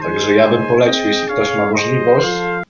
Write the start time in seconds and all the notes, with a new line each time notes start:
0.00 G#3 D#4 C5 G#5
0.82 C4 G#4 D#5 G5
1.28 C#4 C#5 F5
1.73 G#3 C5 D#5
1.98 F#3
2.19 F3 A4 F5